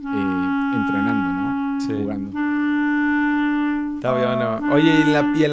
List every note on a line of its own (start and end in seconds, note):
0.00 2.29 C#4
2.32 4.03 D4
4.03 4.59 A3
4.59 5.44 D4